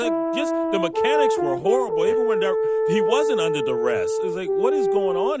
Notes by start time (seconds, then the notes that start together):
0.01 E4
0.93 A4
1.37 F4
1.64 G4
1.88 A4
4.44 G4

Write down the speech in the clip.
like, just the mechanics were horrible. Even when there, he wasn't under duress, it's like, what is going on